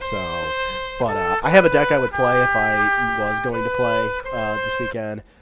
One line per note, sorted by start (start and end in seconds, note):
0.00 1.05 C5
1.07 1.42 A4
1.43 2.11 B4
2.11 3.52 G4
3.52 4.23 B4
4.24 4.93 C5